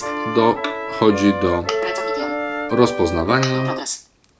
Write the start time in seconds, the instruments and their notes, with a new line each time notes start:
0.00 tuba D4, trombone F4, horn A4, trumpet D5
0.52 tuba C#4, trombone E4, trumpet E5
1.08 tuba B3, trombone F4, trumpet D5, horn D5
1.63 tuba A3, trombone A4, horn C#5, trumpet E5
2.18 tuba D4, horn D5, trumpet F5
2.69 tuba B3, trombone G4, trumpet G5
3.25 tuba C4, horn C5, trumpet D#5